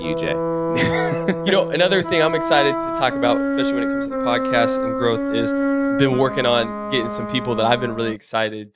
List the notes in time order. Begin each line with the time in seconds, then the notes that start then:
0.00 E3
2.02 E4
3.06 C#4
4.09 C4
5.10 C#4
6.10 G#3